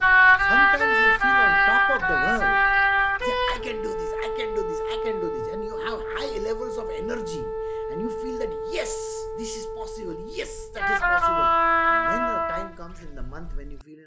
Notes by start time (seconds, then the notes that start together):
0.01 F#4
0.38 G4
0.78 A4
1.19 G4
2.01 F#4
2.39 G4
3.20 B4
3.59 A4
10.79 G4
11.01 F4
11.20 E4